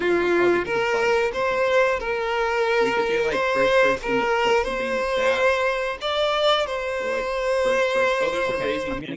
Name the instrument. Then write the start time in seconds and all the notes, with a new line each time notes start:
violin
0.00 F4
0.65 A#4
1.33 C5
1.99 A#4
3.30 C5
4.02 A#4
4.64 C5
6.01 D5
6.66 C5